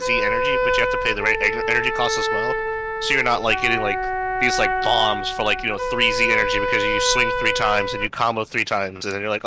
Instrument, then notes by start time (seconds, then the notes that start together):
oboe
0.00 B4
1.18 A4
3.47 F#4
5.77 B4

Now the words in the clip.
Z energy, but you have to pay the right energy cost as well. So you're not like getting like these like bombs for like you know three Z energy because you swing three times and you combo three times, and then you're like,